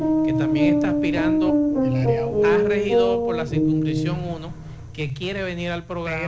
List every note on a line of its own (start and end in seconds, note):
0.00 0.56 D#4
0.56 1.14 D4
1.15 1.45 D#4
1.45 1.74 D4
1.74 2.04 C4
2.04 2.31 A#3
2.31 2.88 G#3
2.88 3.47 A#3
3.52 4.10 D#3